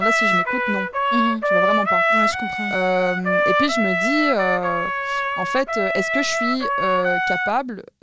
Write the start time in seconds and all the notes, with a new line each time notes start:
0.00 E5
0.45 B4
0.93 C#5
1.42 D5
1.85 E5
2.31 F#5
3.24 D5
3.68 E5
4.37 D5
4.62 C#5
5.67 E5
6.60 C#5
7.04 F#5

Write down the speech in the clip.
Là, si je m'écoute, non, tu vois vraiment pas. Ouais, je comprends. Euh, et puis je me dis, euh, en fait, est-ce que je suis euh, capable,